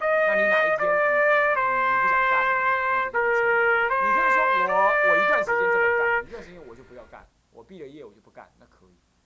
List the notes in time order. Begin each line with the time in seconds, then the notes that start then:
0.00 D#5
0.79 D5
1.55 C5
3.13 A#4
3.89 C5
4.68 D5
5.47 A#4